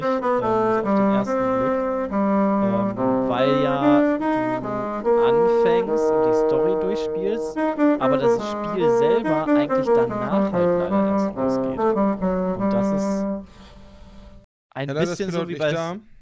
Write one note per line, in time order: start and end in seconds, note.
0.00 0.21 C4
0.21 0.41 B3
0.41 0.83 A3
0.83 1.25 G3
1.25 2.09 C4
2.10 2.94 G3
2.95 3.36 C3
3.36 3.78 C4
3.80 4.19 D4
4.19 4.61 D#4
4.62 5.03 G#3
5.03 5.85 A#3
5.85 7.53 D#3
7.55 7.76 D#4
7.76 7.97 D4
8.00 8.21 C4
8.21 8.37 A#3
8.37 8.78 G#3
8.78 9.20 A#3
9.23 9.44 D#4
9.45 9.66 D4
9.68 9.85 C4
9.85 10.06 A#3
10.09 10.29 G#3
10.29 10.50 G3
10.51 10.89 F3
10.89 11.31 G3
11.35 11.76 C3
11.76 11.94 A3
11.94 12.15 G3
12.20 12.58 F#3
12.58 13.42 G3